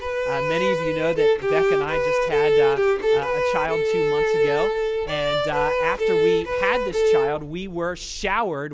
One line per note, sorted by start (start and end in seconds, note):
0.00 1.15 B4
1.15 1.38 A4
1.41 1.87 G4
1.88 2.30 B4
2.30 2.76 A4
2.76 2.99 G4
3.01 3.21 A4
3.21 3.68 B4
3.68 5.07 A4
5.07 5.52 D5
5.52 5.98 B4
5.98 6.44 A4
6.45 6.91 B4
6.92 7.38 A4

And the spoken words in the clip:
Uh, many of you know that Beck and I just had uh, uh, a child two months ago, and uh, after we had this child, we were showered